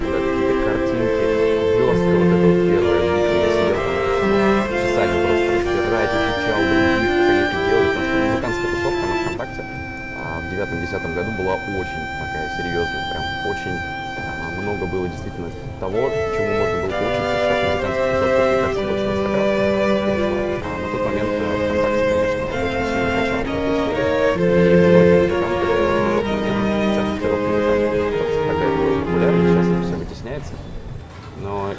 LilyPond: <<
  \new Staff \with { instrumentName = "violin" } { \time 4/4 \tempo 4 = 64 c''2. d''4 | e''4 f''4 g''2~ | g''4 a''4 g''2~ | g''1~ |
g''4 e''4 f''4 e''4 | d''2 c''2 | f''4 dis''8 cis''8 c''4 cis''4 | dis''4 c''4 ais'4 gis'4 | }
  \new Staff \with { instrumentName = "violin" } { \time 4/4 g'4 a'2 ais'4 | c''2 d''4 c''4~ | c''1~ | c''1~ |
c''2 d''4 c''4 | b'2 c''2~ | c''4 ais'4 a'4 ais'4~ | ais'4 gis'4. g'8 f'4 | }
  \new Staff \with { instrumentName = "viola" } { \time 4/4 e'2 f'2 | g'4 f'4. e'16 d'16 e'8 f'8 | g'8 e'8 f'4 e'2~ | e'1~ |
e'4 a'4 g'2~ | g'4. f'8 dis'2 | c'4 cis'8 dis'8 f'2 | dis'2~ dis'8 cis'8 c'4 | }
  \new Staff \with { instrumentName = "cello" } { \time 4/4 c'4 a4 f4 ais8 a8 | ais8 g8 a4 ais4 c'8 d'8 | e'8 c'8 f'8 e'8 c'2~ | c'1~ |
c'2 b4 c'4 | g2 gis2 | a4 ais4 f4 ais8 gis8 | g4 gis4 dis4 f4 | }
>>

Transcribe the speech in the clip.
туда какие-то картинки, верстка вот это вот первая, Вики, я сидел там это все мог часами просто разбирать, изучал других, как они это делали, потому что музыкантская тусовка на ВКонтакте а, в девятом-десятом году была очень такая серьезная, прям очень а, много было действительно того, чему можно было поучиться. Сейчас музыкантская тусовка, мне кажется, больше в Инстаграм перешла. А на тот момент э, ВКонтакте, конечно, вот очень сильно качал в этой истории. И многие музыканты на тот момент, в частности рок-музыканты, потому что тогда это было популярнее, сейчас это все вытесняется, но